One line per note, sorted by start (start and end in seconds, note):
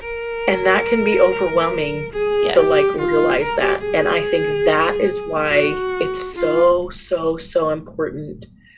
0.00 2.11 A#4
2.13 2.55 G#4
2.56 2.98 G4
2.98 3.39 F4
3.39 3.60 A#4
3.60 3.80 G4
3.80 5.49 G#4
5.49 6.33 F#4
6.35 6.77 F4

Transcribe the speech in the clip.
And that can be overwhelming Yes. to like realize that. And I think that is why it's so, so, so important